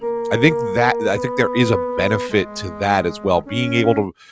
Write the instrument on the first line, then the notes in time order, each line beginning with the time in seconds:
bassoon
0.00 A#3
1.13 B3
2.28 G#3
3.45 C#4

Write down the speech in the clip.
I think that I think there is a benefit to that as well. Being able to